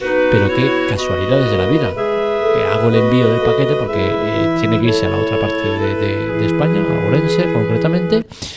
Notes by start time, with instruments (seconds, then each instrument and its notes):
0.00 tuba B3, clarinet D#4 B4, violin F#4
0.48 clarinet E4 C#5
0.94 clarinet F#4 D#5, violin B4
1.46 tuba A#3
1.95 tuba G#3, clarinet G#4 E5
2.41 tuba A3
2.91 tuba B3, clarinet F#4 D#5
3.39 tuba A3
3.86 tuba G#3, clarinet E4 E5
4.35 tuba E3
4.83 tuba A3, violin A4, clarinet C#5
5.81 clarinet B4
6.27 tuba E3, violin G#4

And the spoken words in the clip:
pero qué casualidades de la vida. Eh, hago el envío del paquete porque tiene que irse a la otra parte de, España, a Orense concretamente,